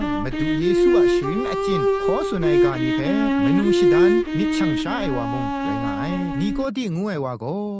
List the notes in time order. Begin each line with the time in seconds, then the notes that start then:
0.00 D4
0.32 D#4
0.61 F4
1.22 G4
2.41 F4
2.74 D#4
3.02 C#4
3.63 F4
4.26 D#4
4.85 C#4